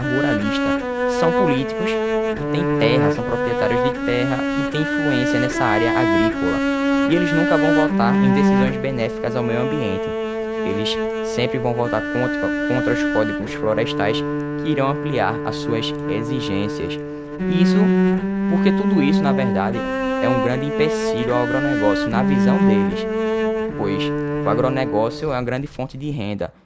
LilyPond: \new Staff \with { instrumentName = "cello" } { \time 4/4 \tempo 4 = 76 d'8 cis'8 b4 a4 d4 | b4 cis'4 d'4 e'4 | cis'4 d'4 g4 a4~ | a2. d'4~ |
d'4 d2.~ | d2 fis4 g4~ | g4 c'4 a4 d'4 | g4 a4 d2 | }